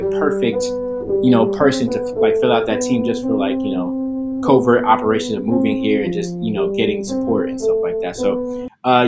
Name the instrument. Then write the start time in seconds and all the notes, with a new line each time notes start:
tuba
0.00 G3
0.52 B3
1.07 G3
1.59 C4
1.87 B3
2.15 A3
2.69 B3
3.22 C4
4.43 B3
5.49 C4
6.03 F3
6.54 G3
7.08 C4
7.60 A3
8.17 B3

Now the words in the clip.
perfect you know person to like fill out that team just for like you know covert operations of moving here and just you know getting support and stuff like that. So uh,